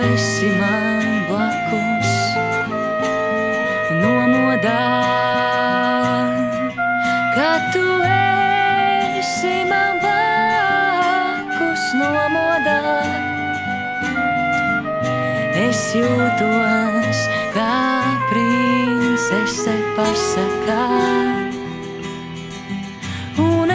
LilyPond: \new Staff \with { instrumentName = "trumpet" } { \time 4/4 \tempo 4 = 89 dis''2 f''2 | dis''1~ | dis''2 f''4 fis''4~ | fis''4 f''2.~ |
f''4 fis''4 gis''4 fis''4~ | fis''4 f''4 dis''2 | f''4 dis''4 cis''4 c''4 | ais'4 gis'2 g'4 | }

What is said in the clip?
esi man blakus, nomodā, kad tu esi man blakus nomodā. Es jūtos kā princese pasakā, un